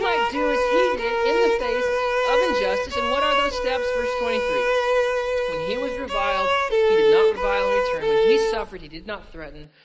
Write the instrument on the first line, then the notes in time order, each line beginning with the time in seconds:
violin
0.00 A#4
0.33 B4
0.98 A#4
1.59 B4
2.90 C#5
3.51 B4
6.08 C#5
6.70 A4
7.35 B4
8.00 A4